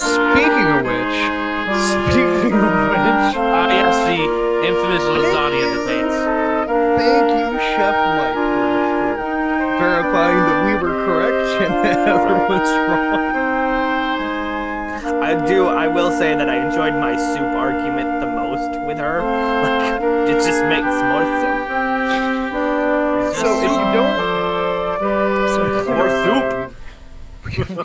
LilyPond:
<<
  \new Staff \with { instrumentName = "flute" } { \time 4/4 \tempo 4 = 72 ais'4 c''4 d''4 dis''8 g''8 | f''4 d''2 dis''4 | f''4 g''4 gis''4 g''4~ | g''4 dis''4 f''4 g''4~ |
g''4 gis''4 f''2~ | f''1~ | f''4 g''2 d''4 | e''4 d''2 e''4 | }
  \new Staff \with { instrumentName = "oboe" } { \time 4/4 f'8 g'8 gis'2 ais'4 | c''4 ais'2~ ais'8 a'8 | ais'2.~ ais'8 c''8 | d''4 c''4. ais'4. |
c''2 ais'2~ | ais'2. c''4 | ais'8 gis'8 g'2. | c''2 b'4 c''4 | }
  \new Staff \with { instrumentName = "clarinet" } { \time 4/4 d'4 dis'4 f'4 dis'8 d'8 | c'4 f'2 dis'4 | d'4 dis'4 f'4 dis'4 | d'4 g'4 f'4 dis'4~ |
dis'2 d'2~ | d'2. c'4 | d'2 c'4 d'4 | c'4 a'4 g'2 | }
  \new Staff \with { instrumentName = "bassoon" } { \time 4/4 ais4 gis4 g8 f8 g4 | a4 ais2 c'4 | ais4 dis'4 d'4 dis'4 | b4 c'4 d'4 dis'4 |
c'4 gis4 ais2~ | ais2. a4 | ais4 b4 c'4 b4 | a8 g8 f4 g4 c4 | }
>>